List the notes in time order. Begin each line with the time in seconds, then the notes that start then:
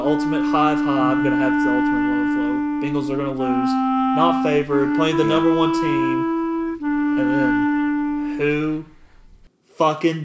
0.00 D4
3.35 C4
4.67 D4
5.08 E4
6.78 D4